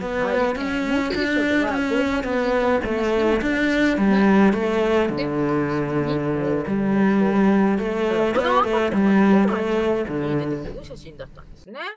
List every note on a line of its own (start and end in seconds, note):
0.00 0.55 B3
0.55 1.12 C#4
1.14 1.68 D4
1.68 2.23 C#4
2.23 2.80 B3
2.84 3.40 A3
3.41 3.97 D4
3.97 4.53 G3
4.53 5.09 A3
5.09 6.64 D3
6.66 7.78 G3
7.78 8.35 A3
8.36 8.63 B3
8.63 8.92 A3
8.93 9.48 G3
9.48 10.05 A3
10.08 10.64 D3